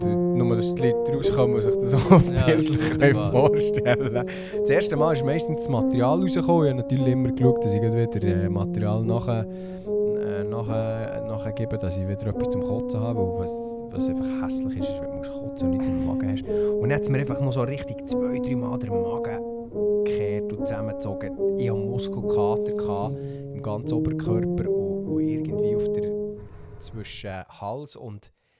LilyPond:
\new Staff \with { instrumentName = "tuba" } { \time 4/4 \tempo 4 = 73 f4 ais8 gis8 g8 f8 dis4 | gis4 fis8 gis8 ais4 c'4 | cis'8 c'8 ais4 f4 fis4 | gis4 cis'2 b4 |
ais4 c'4 cis'4 c'4 | gis4 cis'4 b4 ais4 | gis4 cis'4 g4 gis4 | cis4 dis8 f8 g8 dis8 gis4 | }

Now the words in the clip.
Nur, dass die Leute rauskommen und sich das so Ja, bildlich vorstellen Das erste Mal ist meistens das Material rausgekommen. Ich habe natürlich immer geschaut, dass ich wieder äh, Material nachher, äh, nachher, nachher gebe, dass ich wieder etwas zum Kotzen habe. Weil was, was einfach hässlich ist, ist, wenn du kotzen und nicht im Magen hast. Und dann hat es mir einfach noch so richtig zwei, drei Mal den Magen gekehrt und zusammengezogen. Ich hatte Muskelkater gehabt, im ganzen Oberkörper und, und irgendwie auf der zwischen Hals und